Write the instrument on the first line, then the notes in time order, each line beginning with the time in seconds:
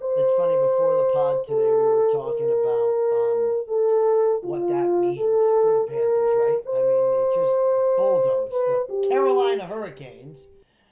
horn
0.00 C5
1.47 A4
2.23 A#4
3.67 A4
4.43 F4
5.16 A4
5.88 A#4
6.65 C5
8.50 B4
8.89 G4